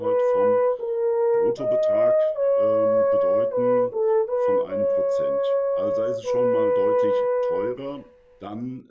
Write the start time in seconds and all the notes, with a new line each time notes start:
0.00 B4
0.79 A#4
1.57 D#5
2.35 C#5
3.51 B4
3.92 A4
4.28 B4
4.68 C#5
6.23 B4